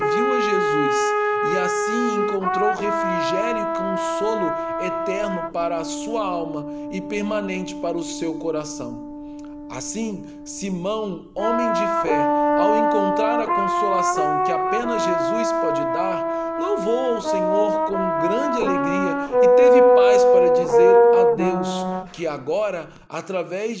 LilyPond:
\new Staff \with { instrumentName = "trombone" } { \time 4/4 \tempo 4 = 87 gis'2.~ gis'8 fis'8 | e'1 | d'1~ | d'1~ |
d'8 e'4 d'2 f'8~ | f'8 fis'4 e'2~ e'8~ | e'4 dis'4 e'4 cis'4 | b2 ais4 fis4 | }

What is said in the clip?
viu a Jesus e assim encontrou refrigério e consolo eterno para a sua alma e permanente para o seu coração. Assim, Simão, homem de fé, ao encontrar a consolação que apenas Jesus pode dar, louvou ao Senhor com grande alegria e teve paz para dizer a Deus que agora, através